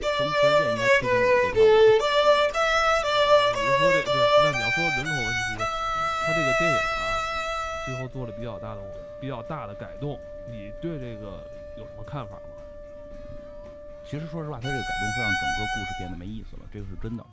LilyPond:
\new Staff \with { instrumentName = "violin" } { \time 4/4 \tempo 4 = 119 d''4. cis''8 b'4 a'4 | d''4 e''4 d''4 cis''4 | d''4 g''4 fis''4 e''4~ | e''1 |
d''1~ | d''1~ | d''1~ | d''4 fis''2. | }